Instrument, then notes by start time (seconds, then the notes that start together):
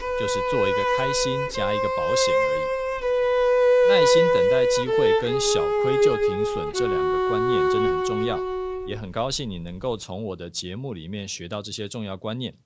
violin
0.00 B4
1.53 C5
3.01 B4
4.85 A4
5.26 G#4
6.73 F#4